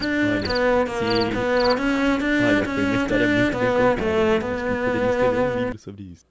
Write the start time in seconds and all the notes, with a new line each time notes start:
0.00 D4
0.46 B3
0.86 A#3
1.34 B3
1.77 C#4
2.20 D4
2.65 C#4
3.09 D4
3.52 B3
3.99 A3
4.41 B3